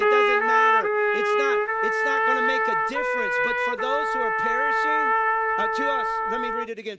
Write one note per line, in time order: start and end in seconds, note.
0.00 0.40 G#4
0.40 0.82 A4
0.83 1.67 G#4
1.67 2.93 A4
2.94 3.78 B4
3.78 6.68 A4